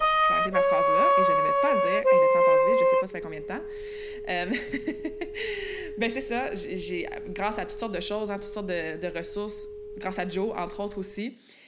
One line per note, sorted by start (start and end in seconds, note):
0.00 0.50 D#5
0.52 2.03 C#5
2.03 3.05 C5
3.05 11.18 G#4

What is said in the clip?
Je vais arrêter ma phrase là et je ne vais pas dire hey, le temps passe vite, je sais pas ça fait combien de temps. Euh, ben c'est ça, j'ai grâce à toutes sortes de choses, hein, toutes sortes de ressources, grâce à Joe entre autres aussi,